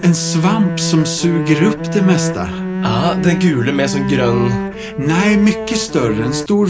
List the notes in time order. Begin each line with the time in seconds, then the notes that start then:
0.00 E3
1.19 D3
1.78 E3
2.36 F#3
3.54 G3
4.72 A3
5.88 D3